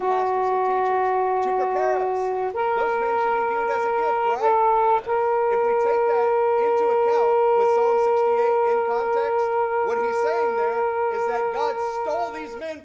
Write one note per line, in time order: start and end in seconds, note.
0.00 2.53 F#4
2.53 4.38 A#4
4.38 5.01 A4
5.06 12.62 A#4